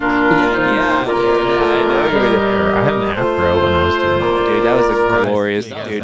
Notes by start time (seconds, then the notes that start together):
0.00 A#2 D4 F4 A#4
0.50 D#4 C5
1.05 A#3 F4 A#4 D5
1.58 A3
2.10 G3 G4 D#5
3.14 A3 F4 C5
4.19 A#3 D5
4.77 A#4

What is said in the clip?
Yeah, you Yeah, were there. yeah, That's I know you were was there. I had an afro when I was doing that. Oh, dude, that was a Right. glorious Big dude.